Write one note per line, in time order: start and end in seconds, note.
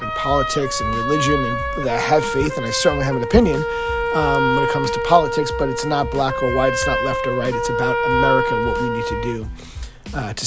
0.00 0.61 D#5
0.61 1.86 C#5
1.88 2.49 A#4
2.49 3.10 C5
3.10 6.22 A#4
6.28 7.50 C5
7.50 9.38 A#4